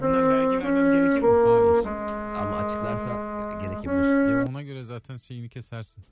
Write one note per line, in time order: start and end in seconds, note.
0.00 0.62 C4
0.62 1.21 C#4
1.21 1.83 A#3
1.84 3.84 G#3
3.84 4.46 C#4